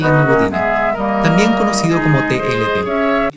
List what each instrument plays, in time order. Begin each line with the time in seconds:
0.00 bassoon B3, clarinet D#4, oboe F#4, flute D#5
0.26 bassoon A#3, clarinet C#4
0.49 bassoon G#3, clarinet B3, oboe G#4, flute E5
0.93 bassoon G3, clarinet A#3, oboe A#4, flute D#5
1.89 bassoon G#3, clarinet D#4, oboe G#4
2.37 clarinet G#4, oboe C5
2.84 bassoon C#4, oboe C#5, flute E5